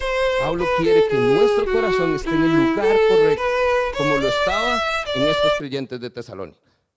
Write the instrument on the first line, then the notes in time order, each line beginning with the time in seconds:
violin
0.00 C5
0.59 B4
0.84 A4
1.09 G#4
1.65 F#4
2.25 E4
2.81 A4
3.36 B4
3.93 C#5
4.21 D5
4.49 E5
5.05 D5